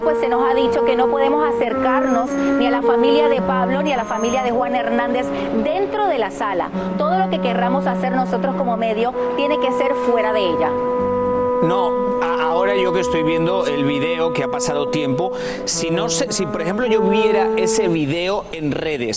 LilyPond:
\new Staff \with { instrumentName = "bassoon" } { \time 4/4 \tempo 4 = 107 ais2. c'4 | cis'4 ais4 fis4 gis4 | cis1 | fis1~ |
fis16 b2.~ b8.~ | b1~ | b1 | e4 gis4 a2 | }